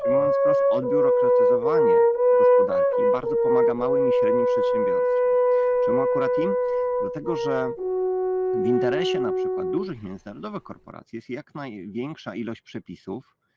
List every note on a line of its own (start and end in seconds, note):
0.00 0.80 C#5
0.82 1.61 B4
1.61 2.14 A#4
2.14 2.67 B4
2.67 2.92 C#5
2.92 3.19 B4
3.22 3.76 A#4
3.78 7.24 B4
7.24 7.77 A#4
7.77 9.92 F#4